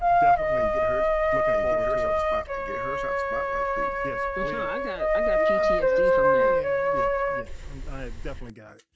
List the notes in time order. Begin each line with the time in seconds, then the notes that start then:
0.00 F5
0.36 D#5
2.47 C#5
4.97 D#5
5.81 C5
6.62 C#5